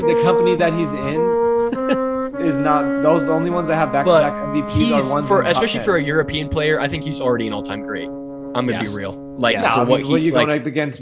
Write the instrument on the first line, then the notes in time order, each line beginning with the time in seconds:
bassoon
0.00 A#3
0.57 G#3
1.13 A#3
1.73 C4
2.31 C#4
3.49 G#3
5.79 C#3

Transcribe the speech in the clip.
in, the company that he's in is not those. The only ones that have back to back MVPs are ones for in the top especially 10. for a European player. I think he's already an all-time great. I'm gonna Yes. be real. Like Yes. for Yeah, I what he what are you like, going up against?